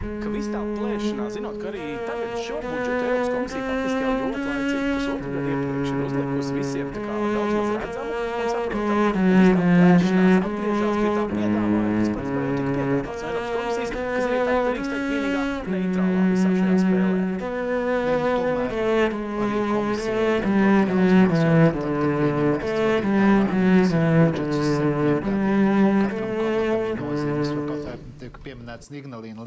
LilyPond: \new Staff \with { instrumentName = "cello" } { \time 4/4 \tempo 4 = 69 gis2 ais4 b4 | c'4 cis'4 cis2 | gis4 ais4 gis8 fis8 f8 fis8 | gis4 gis,4 cis4 ais4 |
b4 cis'4 fis2 | b4. a8 gis4 a8 g8 | fis8 e8 d4 a8 g8 fis8 e8 | d4 g4 a4 d4 | }